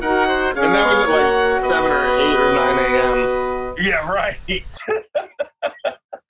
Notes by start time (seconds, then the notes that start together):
0.00 D#4 F#4 A#4 F#5
0.27 C5
0.53 C#4 G#4 C#5 F5
0.81 B3
1.05 A#3 F#4 F#5
1.61 B3 B4 D#5